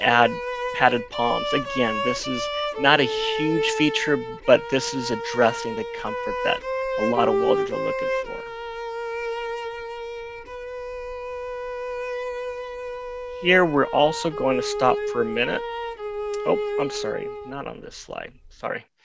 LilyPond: \new Staff \with { instrumentName = "violin" } { \time 4/4 \tempo 4 = 109 b'2 d''4 cis''4 | d''4 a'2. | ais'2. b'4 | c''4 g'4 c''4 ais'4~ |
ais'2. b'4~ | b'1~ | b'4 ais'4 gis'2 | ais'4 gis'2. | }